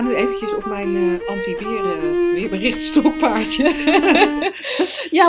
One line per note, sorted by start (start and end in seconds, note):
0.02 0.41 G4
0.41 0.61 G#4
0.61 0.81 G4
0.82 1.20 F4
1.20 1.60 A#4
1.63 2.00 G4
2.00 2.40 F4
2.45 3.67 D#4
3.68 4.45 D4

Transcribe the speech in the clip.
nu eventjes op mijn eh anti-weer eh, weerberichtstokpaardje. Ja,